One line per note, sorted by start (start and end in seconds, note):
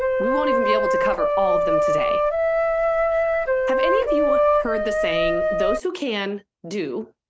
0.00 1.15 C5
1.17 2.30 D5
2.30 3.46 E5
3.46 4.04 C5
4.05 4.63 D5
4.64 5.80 D#5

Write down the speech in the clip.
We won't even be able to cover all of them today. Have any of you heard the saying, those who can do,